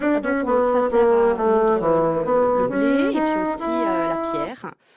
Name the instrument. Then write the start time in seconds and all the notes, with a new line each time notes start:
bassoon
0.00 D4
0.22 C#4
0.45 B3
0.90 A#3
1.36 A3
1.80 E3
2.24 B3
2.69 C#4
3.13 D#4
3.59 E4